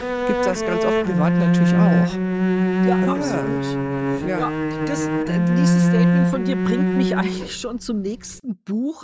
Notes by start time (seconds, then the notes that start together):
0.00 B3
0.54 A3
1.05 F3
2.10 F#3
3.18 C#3
4.21 D#3
5.27 F3
6.33 F#3